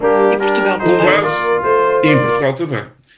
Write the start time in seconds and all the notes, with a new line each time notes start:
0.00 G3 A#3 D4 G4
0.39 D4 G4 A#4
0.79 F3 D#4 A4 C5
1.02 D#3
1.20 A#3 F4 A#4 D5
1.62 A3 C5
2.03 A#3 D5
2.26 A#4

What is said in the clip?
E Portugal Com também? base, e em Portugal também.